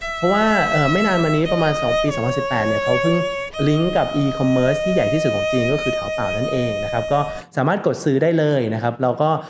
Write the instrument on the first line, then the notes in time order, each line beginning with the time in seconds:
violin
0.01 E5
1.45 D#5
2.09 C#5
3.53 D#5